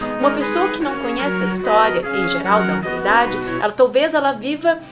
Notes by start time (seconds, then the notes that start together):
0.00 G#3 B3 D#4 G#4
0.19 C#4 A#4
0.38 D#4 G#4 B4
0.80 A#3 C#4 F#4 C#5
1.02 G#4
1.18 F#3 F#4 A#4
1.61 B3 B4 D#5
1.82 A#4
2.02 C#4 G#4 F5
2.43 F#3 A#4 F#5
2.82 B3 F#4 D#5
3.05 C#4 C#5
3.23 B2 D#4 B4
3.45 E4 C#5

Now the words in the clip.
Uma pessoa que não conhece a história em geral da humanidade, ela talvez ela viva,